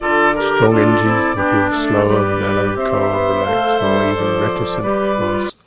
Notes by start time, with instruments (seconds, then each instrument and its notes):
0.00 bassoon D3, clarinet F4, oboe A4, flute D5
0.35 clarinet G4, oboe A#4
0.70 bassoon D4, clarinet F4, oboe A4
1.03 bassoon C4, clarinet E4
1.35 bassoon B3, clarinet D4, oboe G4
1.70 bassoon A3, oboe A4
2.05 bassoon G3, clarinet G4, oboe B4
2.74 bassoon C4, oboe C5, flute E5
3.10 bassoon B3
3.44 bassoon A3, clarinet A4, flute F5
3.78 bassoon G3, flute E5
4.15 bassoon F3, flute D5
4.82 bassoon G3, clarinet G4, oboe B4
5.17 clarinet F4